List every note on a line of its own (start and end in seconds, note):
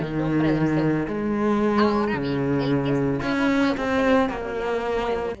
0.00 1.07 D#3
1.08 2.13 G#3
2.13 3.20 C#3
3.22 3.75 C#4
3.77 4.29 C4
4.29 5.35 A#3